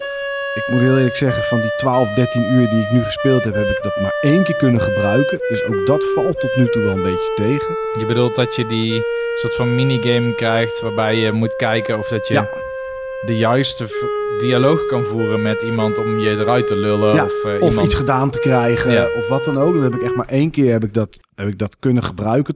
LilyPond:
\new Staff \with { instrumentName = "clarinet" } { \time 4/4 \tempo 4 = 95 cis''2 d''4 dis''4~ | dis''4 d''8 c''8 d''4. c''8~ | c''8 b'8 g'4 c''8 ais'8 a'4~ | a'2 ais'2~ |
ais'2 c''2~ | c''2 gis'2 | ais'4 gis'2.~ | gis'4 ais'2 gis'8 fis'8 | }